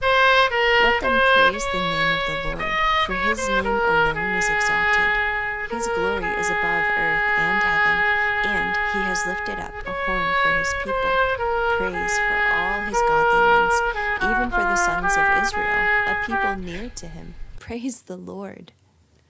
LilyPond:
\new Staff \with { instrumentName = "oboe" } { \time 4/4 \tempo 4 = 116 c''4 ais'4 c''4 cis''4~ | cis''4 dis''4 cis''8 c''8 ais'4 | gis'2. ais'4 | gis'1~ |
gis'2. cis''4~ | cis''4 c''4 ais'4 gis'4~ | gis'4 ais'2 gis'8 fis'8 | f'4 g'4 gis'4. g'8 | }